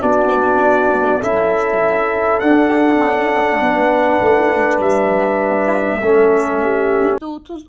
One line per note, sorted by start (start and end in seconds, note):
0.00 1.21 B3
0.00 1.20 D4
0.00 1.19 F#4
0.00 1.22 D5
1.19 2.41 C#4
1.19 2.41 E4
1.19 3.59 A4
1.19 2.39 E5
2.39 3.01 D4
2.39 6.01 D4
2.39 4.79 F#5
3.01 3.60 C#4
3.60 4.20 B3
3.60 6.00 B4
4.20 4.79 A3
4.79 6.00 G3
4.79 7.18 E5
6.00 7.18 A3
6.00 7.18 C#4
6.00 6.61 A4
6.62 7.18 G4